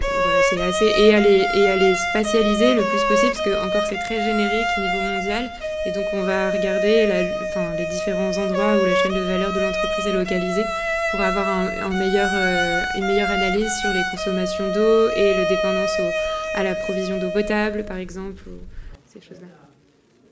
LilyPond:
\new Staff \with { instrumentName = "violin" } { \time 4/4 \tempo 4 = 107 cis''4 dis''4 f''2 | dis''4 cis''4 dis''4 f''4~ | f''2 dis''2~ | dis''2.~ dis''16 cis''8.~ |
cis''16 dis''2 e''4.~ e''16~ | e''4~ e''16 fis''2 f''8.~ | f''16 fis''4 dis''2~ dis''8.~ | dis''1 | }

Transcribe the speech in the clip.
voilà, c'est assez et à, les, et à les spatialiser le plus possible parce que encore c'est très générique niveau mondial et donc on va regarder enfin, les différents endroits où la chaîne de valeur de l'entreprise est localisée pour avoir un, meilleur, euh, une meilleure analyse sur les consommations d'eau et le dépendance à la provision d'eau potable par exemple ces choses-là.